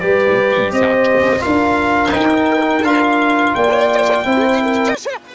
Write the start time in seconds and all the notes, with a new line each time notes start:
0.00 G3 G4 B4 D5
0.71 C4 C5 D#5
1.40 D4 F4 A#4 F5
2.10 D#4 G5
2.82 D4 F4 F5
3.54 A#3 D5 G5
4.24 C4 E4 C5
4.62 A#4